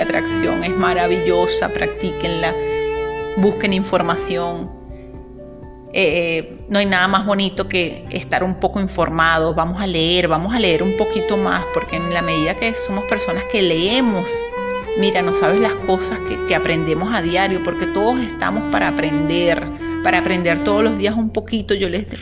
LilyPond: \new Staff \with { instrumentName = "violin" } { \time 4/4 \tempo 4 = 91 e'4 fis'8 a'4 gis'8 a'4~ | a'2 g'4 fis'4~ | fis'1~ | fis'1 |
a'4. b'8 cis''4 b'4~ | b'4 ais'4 b'8 a'8 g'4 | fis'2 e'2 | d'2 e'4 d'4 | }